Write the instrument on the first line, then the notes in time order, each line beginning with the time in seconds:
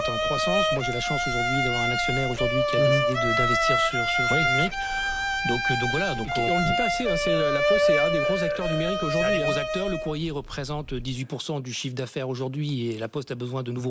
violin
0.00 D#5
0.80 F5
2.37 D5
3.14 E5
3.91 F5
4.71 G5
6.27 F5
7.04 D5
8.60 D#5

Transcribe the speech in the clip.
est en croissance. Moi, j'ai la chance aujourd'hui d'avoir un actionnaire aujourd'hui qui a mhm. décidé d'investir sur, sur, le numérique. Donc, euh, donc voilà. Donc, on, ne le dit pas assez. Hein, c'est la Poste, c'est un des gros acteurs numériques aujourd'hui. Un des gros hein. acteurs. Le courrier représente 18% du chiffre d'affaires aujourd'hui, et la Poste a besoin de nouveaux